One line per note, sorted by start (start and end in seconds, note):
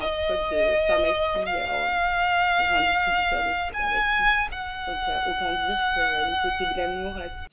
0.00 1.45 D#5
1.45 3.70 F5
3.73 4.48 G#5
4.51 7.47 F#5